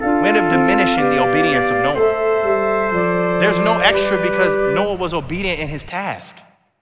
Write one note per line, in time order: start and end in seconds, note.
0.00 0.49 D4
0.00 0.97 F4
0.00 0.97 A4
0.00 1.94 F5
0.49 0.97 C4
0.97 1.94 B3
0.97 1.93 G4
0.97 1.94 D5
1.93 2.43 A3
1.93 3.85 A4
1.93 3.88 C5
1.93 2.92 E5
2.43 2.90 G3
2.90 3.87 F3
2.90 4.86 D5
3.85 4.84 G3
3.85 4.82 G4
3.92 4.89 B4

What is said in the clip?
we end up diminishing the obedience of Noah. There's no extra because Noah was obedient in his task.